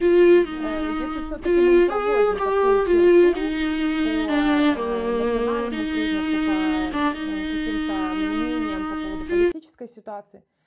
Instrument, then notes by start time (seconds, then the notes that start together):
viola
0.01 F4
0.44 D#4
1.44 F4
1.89 G#4
2.38 G4
2.85 F4
3.35 D#4
4.28 D4
4.76 A#3
5.71 D#4
6.93 D4
7.14 D#4
9.29 F4